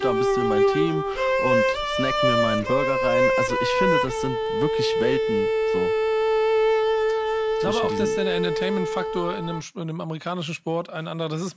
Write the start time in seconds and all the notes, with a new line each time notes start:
0.00 G4
1.16 C5
1.74 D5
2.65 C5
3.48 B4
4.07 A4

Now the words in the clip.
da ein bisschen mein Team und snack mir meinen Burger rein. Also ich finde, das sind wirklich Welten, so glaube auch, dass der Entertainment-Faktor in einem, in einem amerikanischen Sport ein anderer, das ist